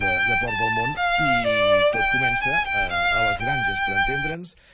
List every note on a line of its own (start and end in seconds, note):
0.00 0.47 G5
0.47 0.95 A5
0.96 1.44 F5
1.44 1.92 D5
1.92 2.41 G5
2.41 2.65 G#5
2.65 2.89 G5
2.89 3.38 F5
3.39 4.35 G5